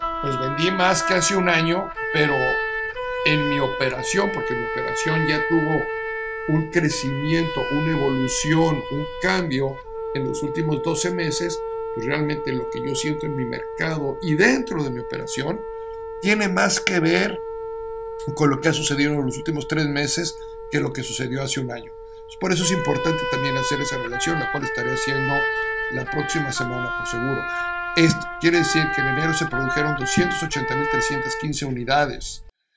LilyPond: \new Staff \with { instrumentName = "oboe" } { \time 4/4 \tempo 4 = 61 e'2 a'4 b'4 | a'2. b'4~ | b'2 a'2~ | a'1~ |
a'1~ | a'2. b'4~ | b'8 g'8 a'4. g'8 f'4~ | f'4 g'4 f'8 g'8 a'4 | }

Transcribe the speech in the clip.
pues vendí más que hace un año, pero en mi operación, porque mi operación ya tuvo un crecimiento, una evolución, un cambio en los últimos 12 meses, pues realmente lo que yo siento en mi mercado y dentro de mi operación tiene más que ver con lo que ha sucedido en los últimos tres meses que lo que sucedió hace un año. Por eso es importante también hacer esa relación, la cual estaré haciendo la próxima semana, por seguro. Esto quiere decir que en enero se produjeron 280.315 unidades